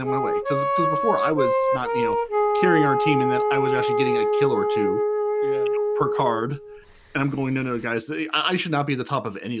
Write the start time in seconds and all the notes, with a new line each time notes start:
0.00 G#4
0.42 C#5
1.34 C5
1.83 A#4
2.28 G#4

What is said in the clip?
then went away because because before I was not you know carrying our team and that I was actually getting a kill or two yeah. per card. And I'm going, no, no, guys, I, I should not be the top of any